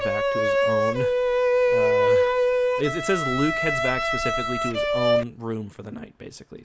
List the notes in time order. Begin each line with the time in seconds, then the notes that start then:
0.00 C#5
0.94 B4
2.83 E5
4.74 D5